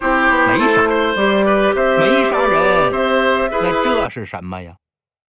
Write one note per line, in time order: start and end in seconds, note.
0.00 0.29 C4
0.00 1.17 E4
0.00 0.58 G4
0.00 1.14 C5
0.29 0.58 B3
0.58 1.15 A3
0.58 0.88 A4
0.90 1.45 C5
1.15 1.73 G3
1.15 3.50 G4
1.15 1.74 D5
1.45 1.74 B4
1.74 2.33 C4
1.74 2.33 C5
1.74 2.32 E5
2.32 2.91 B3
2.32 2.91 D5
2.91 3.49 C4
2.91 3.50 C5
2.91 4.06 E5
3.50 4.06 E4
3.50 4.06 G#4
3.50 4.06 B4